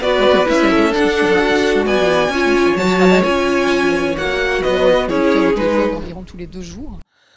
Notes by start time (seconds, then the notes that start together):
0.00 B3 F#4 B4 D5
0.45 C#4 E4 E5
0.70 A4
0.92 D4 F#5
1.39 F#4
1.85 B3 D5 G#5
2.28 C#4 F4 C#5
2.75 F#3 F#4 A5
3.22 C#4 F4 G#5
4.16 A#3 F#4 F#5
4.61 B3 B4 D#5
5.06 C#4 E4 G#4 C#5
5.54 G#3 D#4 B4